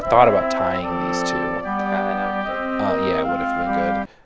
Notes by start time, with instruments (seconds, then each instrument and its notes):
0.00 clarinet C4, bassoon C4, oboe E4, flute E5
0.81 bassoon F3, oboe A4, flute D5
1.62 bassoon G3, clarinet B3, oboe G4
2.43 clarinet C4, bassoon C4, flute D#5
2.86 bassoon A#3
3.23 bassoon G#3, oboe F4, flute F5
3.65 bassoon G3, oboe G4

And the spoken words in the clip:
thought about tying these two. Uh, that would have been good. Uh, yeah, it would have been good.